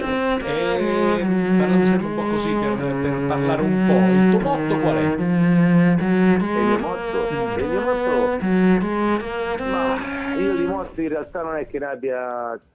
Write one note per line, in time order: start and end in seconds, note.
0.00 0.40 C4
0.40 0.79 A#3
0.79 1.19 G#3
1.20 2.00 F#3
2.00 2.78 G#3
2.78 3.58 C#3
3.60 4.40 F#3
4.42 5.18 D#3
5.18 5.98 F3
6.00 6.40 F#3
6.40 6.79 G#3
6.79 7.59 A#3
7.60 8.40 B3
8.41 8.81 F#3
8.81 9.20 G#3
9.20 9.59 A#3
9.59 9.99 C4
10.00 10.80 C#4